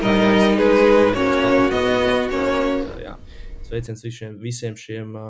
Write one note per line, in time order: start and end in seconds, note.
0.00 0.58 G3
0.00 1.14 D#4
0.00 0.56 A#4
0.00 0.57 D#5
0.56 1.13 G#3
0.56 1.13 G#4
0.56 1.14 B4
1.13 1.70 A#3
1.13 1.70 C#4
1.13 2.85 F#4
1.13 1.70 C#5
1.70 2.27 B3
1.70 2.29 B3
1.70 2.27 D#5
2.29 2.86 A#3
2.29 2.87 C#4
2.29 2.87 C#5